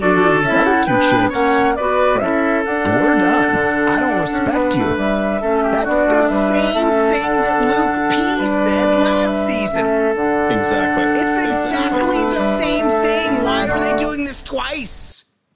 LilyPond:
<<
  \new Staff \with { instrumentName = "flute" } { \time 4/4 \tempo 4 = 136 d''4 e''8 fis''8 g''4 fis''4 | d''4 e''4 fis''2~ | fis''2.~ fis''16 e''8.~ | e''4~ e''16 d''4 e''4.~ e''16~ |
e''16 fis''2~ fis''8. d''4~ | d''4 e''2 fis''4~ | fis''1 | e''2. d''4 | }
  \new Staff \with { instrumentName = "oboe" } { \time 4/4 a'2 b'4 cis''4 | b'4 a'2.~ | a'2~ a'16 b'4.~ b'16~ | b'16 a'8 g'8 fis'4 b'4 a'8.~ |
a'2. b'4~ | b'2 a'2~ | a'2. b'4~ | b'4 a'4. g'8 fis'4 | }
  \new Staff \with { instrumentName = "clarinet" } { \time 4/4 fis'4 e'4 d'4 cis'4 | fis'4 e'4 d'2~ | d'1~ | d'16 cis'4 d'2 cis'8.~ |
cis'16 d'2.~ d'8.~ | d'2 cis'4 d'4~ | d'1~ | d'2 cis'4 a4 | }
  \new Staff \with { instrumentName = "bassoon" } { \time 4/4 d'4 cis'4 b4 ais4 | b4 cis'4 d'2 | d4~ d16 d'8 cis'8 b8 a8 g8.~ | g16 a4 b8 a8 g4 a8.~ |
a16 d2~ d8. g4~ | g2 a4 d4~ | d2 d'8 cis'8 b8 a8 | g8 e8 a4 a,4 d4 | }
>>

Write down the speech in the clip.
either of these other two chicks, Right. we're done. I don't respect you. That's the same thing that Luke P said last season. Exactly. It's exactly, the same thing. Why are they doing this twice?